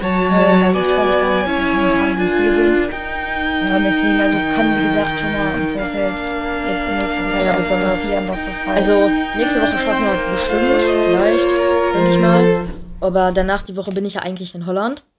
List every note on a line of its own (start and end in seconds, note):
0.00 0.73 F#3
0.00 1.45 F#4
0.00 0.73 C#5
0.00 0.73 A5
0.73 1.45 B3
0.73 1.45 D5
0.73 2.90 G#5
1.45 2.17 C#4
1.45 2.17 E4
1.45 2.16 C#5
2.16 2.90 D4
2.16 2.89 F4
2.16 9.75 A#4
2.89 5.78 D#4
2.89 4.32 D#4
2.89 5.78 G5
4.32 5.77 D#3
5.78 8.33 A#3
5.78 8.34 D4
5.78 8.31 F5
8.32 9.40 D#4
8.32 10.49 D#4
8.32 10.48 G5
9.40 9.73 D4
9.73 10.09 C4
9.73 11.56 C5
10.14 10.46 A#3
10.46 11.18 A3
10.46 12.66 F4
10.46 10.84 F5
10.86 11.21 D#5
11.21 11.94 A#3
11.21 11.93 C#5
11.56 12.28 A#4
11.94 12.66 F3
11.94 12.66 C5
12.30 12.66 A4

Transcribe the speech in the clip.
Äh, weil die schreibe ich dann halt zwischen den Tagen, wenn ich hier bin. Ja, und deswegen, also es kann, wie gesagt, schon mal im Vorfeld jetzt in nächster Zeit Ja, passieren, dass das halt. Also, nächste Woche schaffen wir bestimmt, vielleicht, denke ich mal. Aber danach die Woche bin ich ja eigentlich in Holland.